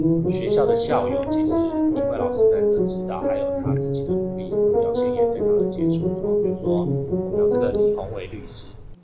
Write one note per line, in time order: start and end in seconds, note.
0.00 0.21 E3
0.24 0.45 F#3
0.45 0.65 G#3
0.65 0.87 A#3
0.88 1.09 B3
1.09 1.26 C#4
1.26 1.48 D#4
1.50 1.69 E4
1.69 1.91 D#4
1.94 2.16 C#4
2.18 2.36 B3
2.36 2.55 A3
2.55 2.77 G#3
2.77 3.20 F#3
3.21 3.64 C#4
3.65 4.07 C#3
4.07 4.50 F#3
4.50 4.72 G#3
4.73 4.94 A#3
4.94 5.15 B3
5.15 5.37 A#3
5.39 5.57 G#3
5.57 5.77 F#3
5.77 5.99 E3
6.02 6.22 F#3
6.22 6.42 G#3
6.42 6.63 F#3
6.64 6.85 F3
6.85 7.06 C#3
7.10 7.31 F#3
7.31 7.50 G#3
7.50 7.71 B3
7.72 7.94 G#3